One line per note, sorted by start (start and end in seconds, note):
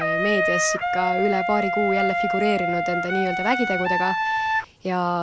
0.00 0.77 D#5
0.80 3.08 F5
3.08 3.85 F#5
3.85 4.62 A5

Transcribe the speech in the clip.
meedias ikka üle paari kuu jälle figureerinud enda nii-öelda vägitegudega ja